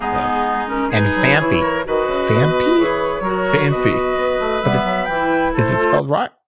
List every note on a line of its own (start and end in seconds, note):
0.00 1.15 G#3
0.00 0.67 B3
0.00 0.88 D#4
0.00 0.68 G#4
0.67 0.90 C#4
0.67 0.91 A#4
0.88 1.37 D#4
0.88 1.58 G#4
0.88 1.39 B4
1.15 1.38 F#3
1.38 1.84 E3
1.38 1.84 E4
1.38 1.85 C#5
1.60 1.83 A#4
1.84 2.07 D#3
1.84 2.76 F#4
1.84 3.23 B4
1.84 2.79 D#5
2.07 2.30 C#3
2.31 2.77 B2
2.76 3.20 E3
2.76 3.22 G#4
2.76 3.69 C#5
3.20 3.66 F#3
3.20 4.62 F#4
3.20 3.69 A#4
3.69 4.16 B2
3.69 5.53 B4
3.69 4.61 D#5
4.16 4.39 B3
4.39 4.62 A3
4.61 4.84 G3
4.61 5.08 B3
4.61 5.05 E5
4.84 5.07 F#3
5.05 5.53 E3
5.05 5.76 E4
5.05 5.51 G5
5.53 6.00 A3
5.53 5.99 A4
5.53 6.00 C5
5.76 5.99 F4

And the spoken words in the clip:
Oh, and Fampy. Fampy? Fanfy. But it is it spelled wrong?